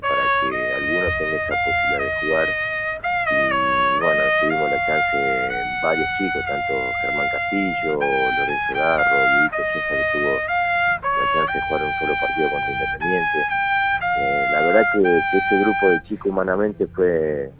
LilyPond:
\new Staff \with { instrumentName = "trumpet" } { \time 4/4 \tempo 4 = 120 cis''4 dis''2 f''4 | dis''2 f''8 dis''8 cis''4 | dis''4 f''2 fis''4~ | fis''4 f''2. |
g''4 gis''8 g''8 f''4 dis''4~ | dis''4 f''4 cis''4 g''4~ | g''2 gis''4 g''4 | f''2 g''2 | }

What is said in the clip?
para que alguno tenga esa posibilidad de jugar y, bueno tuvimos la chance varios chicos tanto Germán Castillo Lorenzo Garro Dieguito Ceja que tuvo la chance de jugar un solo partido contra Independiente. Eh, la verdad que, ese grupo de chicos humanamente fue